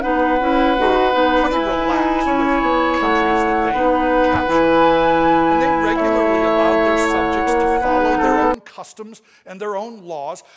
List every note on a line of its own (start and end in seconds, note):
0.00 0.40 B3
0.00 0.38 D#4
0.00 2.25 B4
0.00 1.48 F#5
0.40 0.77 C#4
0.40 0.77 E4
0.78 1.14 D#4
0.78 1.11 F#4
1.11 1.50 B3
1.11 1.48 D#4
1.50 1.87 E4
1.50 3.73 E4
1.50 3.00 G#5
1.89 2.25 D#4
2.25 2.61 C#4
2.25 3.73 C#5
2.61 2.98 B3
3.00 3.73 A3
3.00 4.48 F#5
3.73 4.47 B3
3.73 4.47 D#4
3.73 5.95 B4
4.47 5.95 E3
4.47 7.80 E4
4.47 5.95 G#5
5.95 7.44 A3
5.95 7.80 C#5
5.95 7.06 E5
7.07 8.54 F#5
7.44 7.81 A#3
7.80 8.18 B3
7.80 8.54 D#4
7.80 8.17 B4
8.17 8.39 C4
8.17 8.54 A4
8.39 8.54 B3